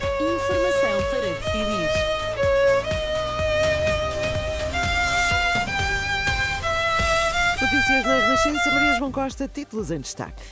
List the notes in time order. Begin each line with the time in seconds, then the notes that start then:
0.00 C#5
1.41 D#5
2.36 C#5
2.83 D#5
4.72 F5
5.66 G5
6.62 E5
7.32 F5
7.56 G5
8.03 E5
8.53 F5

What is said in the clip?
informação para decidir. Notícias na Renascença, Maria João Costa, títulos em destaque.